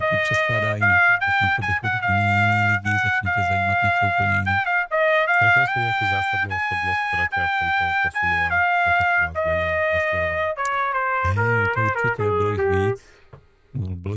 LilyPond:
\new Staff \with { instrumentName = "trumpet" } { \time 4/4 \tempo 4 = 148 dis''2 f''4 g''4 | gis''8 fis''8 f''2 fis''4 | f''2. g''8 f''8 | dis''4 f''4 g''2 |
gis''2 g''2 | gis''4 f''2 dis''4~ | dis''2 cis''4 c''4 | ais'4 c''8 ais'8 gis'4 g'4 | }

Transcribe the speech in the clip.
ti přeskládá jinak. Že začnou k tobě chodit jiní, jiní lidi, začne tě zajímat něco úplně jinak. Stretol si nějakou zásadnou osobnost, která tě v tomto posunula, otočila, zmenila, nasmerovala? Hej, to určitě, bylo jich víc, bylo